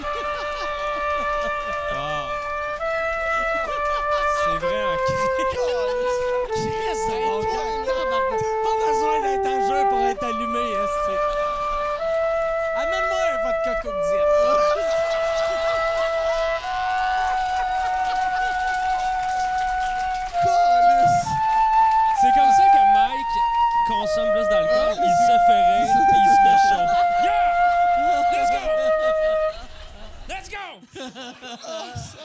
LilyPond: \new Staff \with { instrumentName = "flute" } { \time 4/4 \tempo 4 = 65 d''2. e''4 | d''4 c''4 b'4 a'4~ | a'8 c''8 a'4 g'4 d''4~ | d''4 e''2 d''4 |
e''2 fis''2~ | fis''2 f''4 a''4 | g''4 ais''4 dis''4 f''4 | g''4 f''2 dis''4 | }